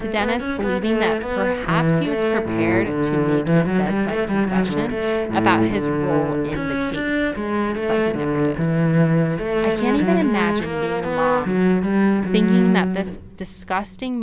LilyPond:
\new Staff \with { instrumentName = "cello" } { \time 4/4 \tempo 4 = 147 a8 b8 cis'8 b8 a4 b4 | e4 a4 a,4 d4~ | d8 e8 fis8 g8 a8 g8 fis8 d8 | a4 a,4 d2 |
cis'4 d'4 gis4 a4 | d4 e2 a4 | gis8 fis8 gis4 ais4 b4 | fis4 g4 fis2 | }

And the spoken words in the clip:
to Dennis, believing that perhaps he was prepared to make a bedside confession about his role in the case. But he never did. I can't even imagine being a mom thinking that this disgusting